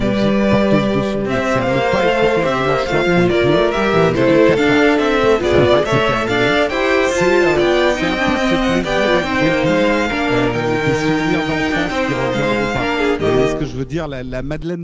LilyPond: <<
  \new Staff \with { instrumentName = "violin" } { \time 4/4 \tempo 4 = 141 d''2. e''8. f''16~ | f''4.~ f''16 e''4 f''4 d''16~ | d''8. e''4 c''4 f''4 e''16~ | e''8. d''4 e''4 f''4 g''16~ |
g''8. a''4 g''2~ g''16~ | g''16 fis''8 g''2 f''4~ f''16~ | f''8. g''2.~ g''16~ | g''4 f''2 dis''4 | }
  \new Staff \with { instrumentName = "violin" } { \time 4/4 b'2. c''4~ | c''2.~ c''8. ais'16~ | ais'4.~ ais'16 a'2~ a'16~ | a'8. gis'8 d''16 gis'16 cis''4 d''4 c''16~ |
c''4.~ c''16 d''4 dis''4~ dis''16~ | dis''8. d''4 c''2 ais'16~ | ais'1 | c''2 ais'8 gis'8 g'4 | }
  \new Staff \with { instrumentName = "viola" } { \time 4/4 g'1~ | g'8. a'4 g'4 f'4~ f'16~ | f'8. g'4 e'4 d'4~ d'16~ | d'16 a8 f'4 a'2 g'16~ |
g'8. f'2 dis'8 d'8 c'16~ | c'8. g'8 f'8 dis'2 d'16~ | d'8. dis'2.~ dis'16~ | dis'2 d'4 ais4 | }
  \new Staff \with { instrumentName = "cello" } { \time 4/4 g2. c'4 | ais8. a4 c'8 ais8 a8 f8 ais16~ | ais16 a8 g8 e8 a4 d'4 c'16~ | c'8. b4 a4 d'4 e'16~ |
e'8. f'4 b4 c'4~ c'16~ | c'8. b4 c'8 ais8 gis4 ais16~ | ais8. dis2~ dis16 dis'8 d'8 | c'8 ais8 gis4 ais4 dis4 | }
>>